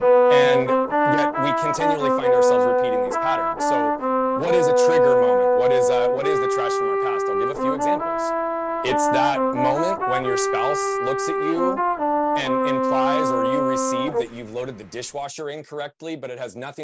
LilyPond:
\new Staff \with { instrumentName = "trombone" } { \time 4/4 \tempo 4 = 135 b4. c'8 d'4 e'4 | d'8 c'8 b2 e'4 | d'4 c'4 b2~ | b2 g'2~ |
g'4 c'8 d'8 e'2 | d'4 c'8 d'8 e'8 fis'8 g'4~ | g'2 c'8 f'8 d'4 | c'2.~ c'8. ais16 | }